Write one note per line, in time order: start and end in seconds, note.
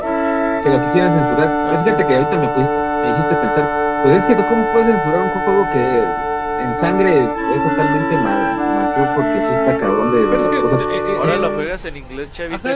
0.00 0.62 C#4
0.00 0.61 E4
0.00 11.64 A4
0.00 0.61 E5
0.61 7.34 D4
0.61 1.84 D4
0.61 7.34 F#5
1.85 6.75 D3
6.76 7.37 D4
7.34 8.55 C#4
7.34 7.64 E4
7.34 8.25 A5
7.64 7.95 D4
7.96 8.88 E4
8.25 8.55 G5
8.55 9.16 D4
8.55 9.16 F#5
8.89 9.50 D4
9.16 9.79 A3
9.16 9.78 E5
9.50 9.80 C#4
9.80 11.65 D3
9.80 11.63 F#4
9.80 11.63 D5